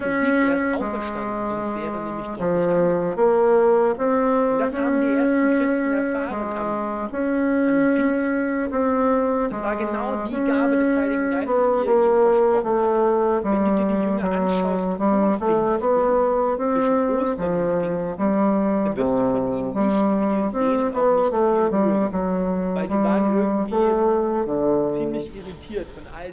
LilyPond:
\new Staff \with { instrumentName = "bassoon" } { \time 4/4 \tempo 4 = 76 cis'4 gis2 f4 | ais4 c'4 cis'2 | gis4 cis'2 c'4 | gis4 cis'4. b8 ais4 |
a4 g4 fis4 g8 a8 | b4 c'4 f4 g4 | c4 g4 c'8 b8 a8 g8 | fis4 g4 a4 d4 | }